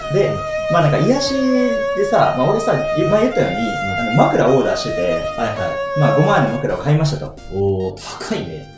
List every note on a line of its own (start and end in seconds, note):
0.00 1.11 D#5
1.13 2.22 C#5
2.22 3.30 D#5
3.30 4.41 F5
4.46 5.56 D#5
5.56 6.67 C#5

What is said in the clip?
で、まあなんか癒しでさ、まあ俺さ、前言ったように、うんあの枕オーダーしてて、はいはい。まあ5万円の枕を買いましたと。おー、高いね。